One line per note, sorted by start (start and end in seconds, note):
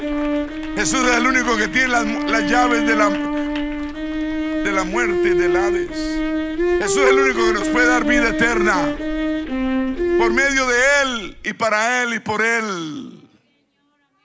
0.00 0.48 D4
0.49 1.93 D#4
1.93 3.94 D4
3.94 4.90 D#4
4.91 5.87 F4
5.89 6.57 D#4
6.57 6.81 F4
6.84 7.32 G4
7.34 7.56 F4
7.56 8.02 D#4
8.02 8.26 D4
8.26 8.50 D#4
8.52 8.73 F4
8.73 8.97 D4
8.97 9.45 D#4
9.48 9.96 C4
9.97 10.45 F4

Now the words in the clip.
Jesús es el único que tiene las, llaves de la, de la muerte y del Hades. Jesús es el único que nos puede dar vida eterna. Por medio de Él y para Él y por Él.